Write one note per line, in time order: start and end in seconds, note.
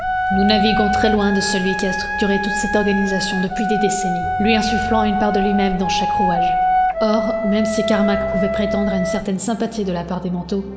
0.00 1.15 F#5
1.16 3.47 G#5
3.48 5.78 F#5
5.79 6.34 G#5
6.34 6.92 F#5
6.93 9.24 E5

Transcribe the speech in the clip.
Nous naviguons très loin de celui qui a structuré toute cette organisation depuis des décennies, lui insufflant une part de lui-même dans chaque rouage. Or, même si Carmack pouvait prétendre à une certaine sympathie de la part des manteaux,